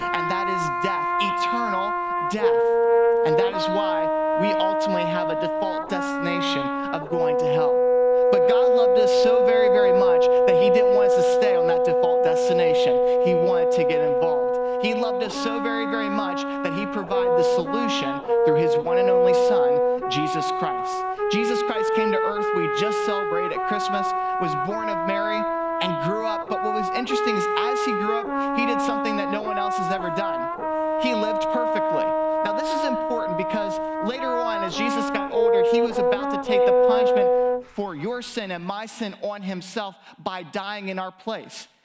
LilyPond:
\new Staff \with { instrumentName = "trombone" } { \time 4/4 \tempo 4 = 51 f'2 ais4 dis'4~ | dis'4 cis'4 b2~ | b1~ | b4 cis'4. b8 cis'8 ais8 |
b4 fis'4 gis'8 a'8 gis'4 | fis'4 e'4. fis'8 gis'4 | cis'4 fis'8 e'8 dis'2~ | dis'4 e'8 cis'8 ais8 b16 cis'16 b4 | }